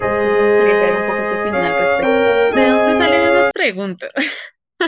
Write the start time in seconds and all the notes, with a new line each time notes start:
0.00 G#3 G#4 C5 D#5
1.50 C#4 C#5 F5
2.01 C4 A#4 G5
2.26 A#3
2.51 C4 G#4 D#5 G#5
3.01 C#4 C#5 F5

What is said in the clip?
Entonces me gustaría saber un poco tu opinión al respecto. ¿De dónde salen esas preguntas?